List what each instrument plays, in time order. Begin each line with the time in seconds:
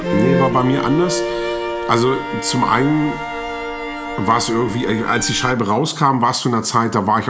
0.00 cello F3, viola F4, violin A4 C5
0.51 cello A#3, violin A#4 D5
2.05 viola D4, violin F5
5.05 violin G5